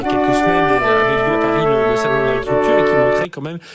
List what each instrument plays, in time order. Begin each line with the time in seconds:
0.00 bassoon D4, clarinet F#4, oboe D5, flute F#5
0.41 clarinet G4
0.79 bassoon A3, clarinet A4, flute E5
1.25 clarinet E4
1.62 clarinet A4, oboe C#5
2.05 clarinet G4
2.43 bassoon D3, clarinet F#4, oboe A4, flute D5